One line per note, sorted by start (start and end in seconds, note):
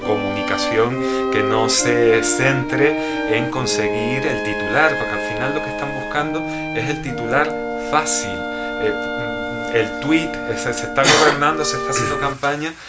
0.00 0.90 B3
0.00 0.87 D4
0.00 0.89 D5
0.00 0.89 G5
0.87 1.78 C4
0.87 1.75 G4
0.87 2.21 C5
0.87 1.77 D#5
1.77 2.66 D4
1.77 2.65 F4
1.77 2.65 F5
2.21 3.53 A#4
2.66 3.54 D#4
2.66 3.08 D#4
2.66 3.53 G5
3.08 3.52 D4
3.53 6.20 G#3
3.53 7.07 D#4
3.53 6.18 C5
3.53 6.18 G#5
6.18 7.08 D#3
6.18 12.34 A#4
6.18 7.06 G5
7.06 12.34 A#3
7.06 11.47 D4
7.06 11.47 F5
11.47 12.34 G4
11.47 12.34 D5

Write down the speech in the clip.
comunicación que no se centre en conseguir el titular, porque al final lo que están buscando es el titular fácil. Eh, el tweet se, se, está gobernando, se está haciendo campaña